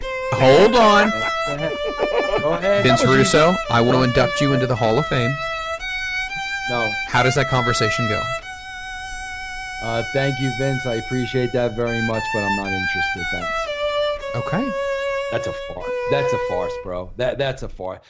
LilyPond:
\new Staff \with { instrumentName = "violin" } { \time 4/4 \tempo 4 = 114 c''4. d''8 e''4 d''4~ | d''4 e''2 d''4~ | d''4 e''2 fis''4 | g''4. f''8 e''2 |
fis''1~ | fis''2~ fis''8 g''8 a''4 | g''4 fis''8 e''8 d''4 cis''4~ | cis''2 b'2 | }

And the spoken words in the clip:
Hold on, Go ahead. Go ahead. Vince That was Russo. I want to induct you into the Hall of Fame. No. How does that conversation go? Uh, thank you, Vince. I appreciate that very much, but I'm not interested. Thanks. Okay. That's a farce. That's a farce, bro. That that's a farce.